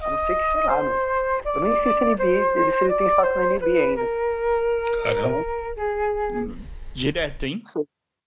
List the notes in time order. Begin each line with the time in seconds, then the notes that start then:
0.00 D#5
0.69 C5
1.44 D5
2.18 C5
2.88 D5
3.22 C5
3.60 B4
3.96 A#4
5.76 G#4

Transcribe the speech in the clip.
A não ser que, sei lá, meu. Eu nem sei se, NBA, se ele tem espaço na NBA ainda. Caramba. Então, Direto, hein?